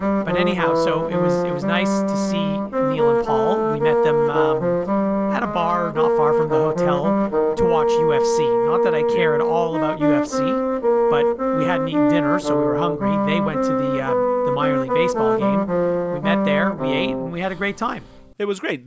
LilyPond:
\new Staff \with { instrumentName = "bassoon" } { \time 4/4 \tempo 4 = 111 g8 f8 e4 f4 g4~ | g4 c'8 ais8 a4 ais4 | dis8 f8 g4 gis4 ais4 | dis8 f8 g8 dis8 ais2~ |
ais2 dis'8 d'8 c'4 | ais4 c'4 d'4 d4 | g4 c'4 b4 c'8 b8 | a8 g8 f4 g4 c4 | }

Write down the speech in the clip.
but anyhow, so it was it was nice to see Neil and Paul. We met them um, at a bar not far from the hotel to watch UFC. Not that I care at all about UFC, but we hadn't eaten dinner, so we were hungry. They went to the uh, the minor league baseball game. We met there, we ate, and we had a great time. It was great.